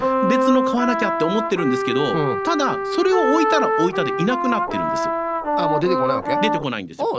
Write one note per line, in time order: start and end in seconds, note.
0.00 0.77 C4
0.77 1.55 E4
1.56 3.11 G4
3.11 3.89 A4
3.92 4.29 G4
4.29 4.68 F4
4.70 5.44 E4
5.44 5.82 D4
5.83 6.22 C4
6.23 6.62 D4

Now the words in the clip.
別の買わなきゃって思ってるんですけど、うん、ただ、それを置いたら置いたでいなくなってるんです。あ、もう出てこないわけ？出てこないんですよ。